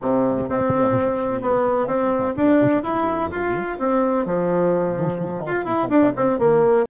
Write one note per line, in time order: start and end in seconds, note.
0.01 0.49 C3
0.49 1.41 C4
1.41 1.87 B3
1.87 2.34 C4
2.36 2.83 D4
2.83 3.30 E4
3.30 3.78 F4
3.78 4.25 C4
4.25 5.44 F3
5.45 5.65 F4
5.65 5.88 E4
5.89 6.13 D4
6.15 6.39 C4
6.39 6.86 A#3